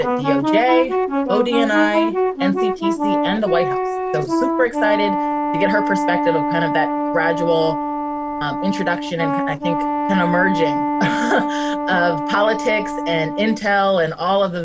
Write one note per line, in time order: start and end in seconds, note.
0.01 0.21 B3
0.21 0.41 C#4
0.41 0.62 D#4
0.64 0.85 E4
0.87 1.07 F#4
1.07 1.26 C#4
1.26 1.47 B3
1.49 1.70 C#4
1.71 1.90 D#4
1.90 2.11 E4
2.11 2.32 F#4
2.35 2.53 C#4
2.53 2.74 F#4
2.78 2.96 E4
2.96 3.38 D4
3.41 4.24 F#4
4.24 4.67 E4
4.68 9.14 D4
9.14 9.56 C#4
9.57 13.62 D4